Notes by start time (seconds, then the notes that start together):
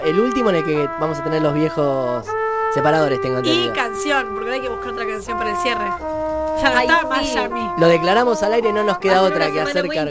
0.01 G4
0.75 E4
2.27 A4
2.98 G4
5.27 F4
6.00 D#4
7.50 F4
8.23 D#4
8.62 F4
9.00 G4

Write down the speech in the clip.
el último en el que vamos a tener los viejos separadores, tengo Y entendido. canción, porque hay que buscar otra canción para el cierre. Ya no Ay, está sí. Miami. Lo declaramos al aire, no nos queda otra una que hacer muy cargo.